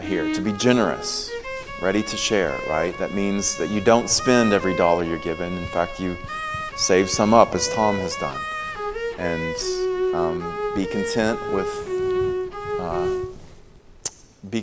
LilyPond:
\new Staff \with { instrumentName = "viola" } { \time 4/4 \tempo 4 = 144 dis'4 gis'2 ais'8 c''8 | cis''2 c''4 cis''4~ | cis''2 dis''4 c''4 | cis''2. dis''4 |
cis''2 b'4. cis''8 | dis''4 gis'8 ais'8 b'4 fis'4~ | fis'4 gis'4 ais'4 gis'4~ | gis'8 fis'4. gis'4 fis'4 | }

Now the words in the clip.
here to be generous, ready to share, right? That means that you don't spend every dollar you're given. In fact, you save some up as Tom has done, and um, be content with uh, be